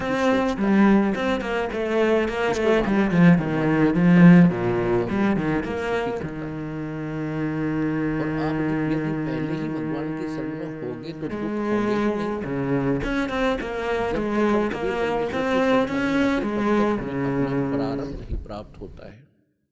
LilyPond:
\new Staff \with { instrumentName = "cello" } { \time 4/4 \tempo 4 = 106 c'4 g4 c'8 ais8 a4 | ais8 a8 g8 f8 dis4 f4 | ais,4 g8 dis8 ais4 dis4~ | dis1~ |
dis1 | gis2 cis4 cis'8 c'8 | ais4 gis4 ais4 c'4 | cis'4 gis4 cis2 | }